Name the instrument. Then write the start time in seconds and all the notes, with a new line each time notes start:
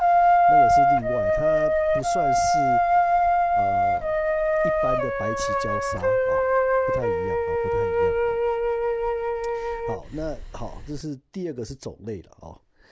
flute
0.00 F5
1.01 D#5
2.02 F5
4.00 D#5
4.99 C#5
6.01 C5
7.01 A#4